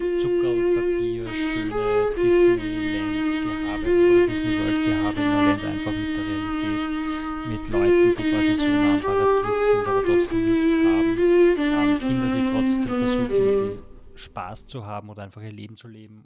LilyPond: \new Staff \with { instrumentName = "viola" } { \time 4/4 \tempo 4 = 140 f'2. dis'4 | gis'4 f'4 dis'2~ | dis'4 f'4 dis'2 | d'4 dis'2.~ |
dis'2 f'4 dis'4 | d'4 g'4 gis'4 g'8 f'8 | e'2 f'4 d'4 | c'2 b4 g4 | }